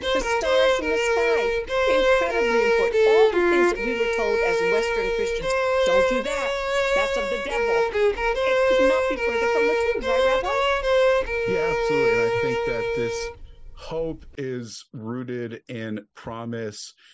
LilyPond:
\new Staff \with { instrumentName = "violin" } { \time 4/4 \tempo 4 = 144 c''8 ais'8 c''4 ais'2 | c''4. ais'4. a'4 | f'4 ais'2.~ | ais'4 c''2 cis''4~ |
cis''2 ais'4 gis'8 ais'8 | c''2 ais'2 | c''4 cis''4 c''4 ais'4~ | ais'1 | }